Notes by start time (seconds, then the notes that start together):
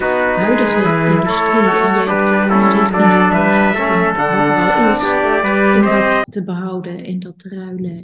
0.00 B3 D#4 F#4 B4
0.41 G#3 G#4
0.83 E3 E4
1.24 A3 A4 C#5
1.65 F#4
2.06 G3 D4 G4 B4
2.49 C#4 E4 A4
2.89 F#3 D4 A4 D5
3.31 G3 B4 E5
3.73 A3 C#4 A4
4.17 D3 D4 F#5
4.59 D4
4.80 C4
4.99 B3 G4 D5
5.23 A3
5.43 G3 G4 B4
5.82 C4 C5 D#5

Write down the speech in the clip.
huidige industrie. En jij hebt een richting gekozen, dus om wat er al is, om dat te behouden en dat te ruilen.